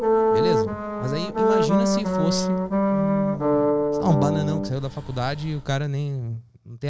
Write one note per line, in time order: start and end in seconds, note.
0.00 0.65 A3
0.65 1.32 G#3
1.33 1.67 A3
1.67 2.01 G3
2.03 2.69 F#3
2.69 3.36 G3
3.38 4.04 D3
4.04 4.71 G2